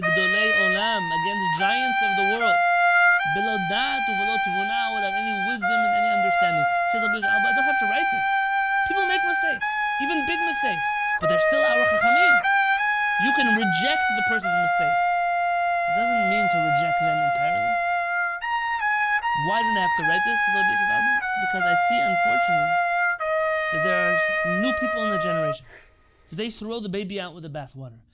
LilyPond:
\new Staff \with { instrumentName = "trumpet" } { \time 4/4 \tempo 4 = 75 dis''4 ais''4 g''4 f''4 | g''2. f''4~ | f''4 g''2. | gis''2 dis''4 f''8 g''8 |
gis''4 fis''4 f''2~ | f''2. ais''8 gis''8 | ais''4 gis''4. fis''8 f''4~ | f''4 dis''2. | }